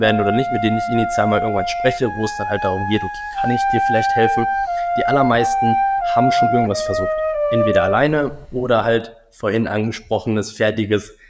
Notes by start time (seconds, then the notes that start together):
0.00 F5
2.02 G#5
3.35 G5
4.66 F5
5.36 G5
6.00 F5
6.70 D#5
7.33 D5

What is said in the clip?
werden oder nicht, mit denen ich initial mal irgendwann spreche, wo es dann halt darum geht, okay, kann ich dir vielleicht helfen? Die allermeisten haben schon irgendwas versucht. Entweder alleine oder halt vorhin angesprochenes, fertiges,